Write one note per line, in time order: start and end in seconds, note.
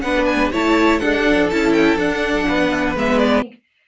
0.00 0.51 B3
0.00 0.53 D4
0.00 0.52 B4
0.00 0.24 F#5
0.25 0.50 G#5
0.52 1.01 A3
0.52 1.01 E4
0.52 0.99 C#5
0.52 0.98 A5
0.98 1.49 D4
0.98 1.51 D4
0.98 2.46 A4
0.98 1.47 F#5
1.49 1.96 C#4
1.49 1.99 E4
1.49 1.72 A5
1.72 1.97 G5
1.96 2.45 D4
1.96 2.96 D4
1.96 2.96 F#5
2.47 2.95 B3
2.47 3.42 B4
2.95 3.42 G#3
2.95 3.42 B3
2.95 3.18 E5
3.18 3.42 D5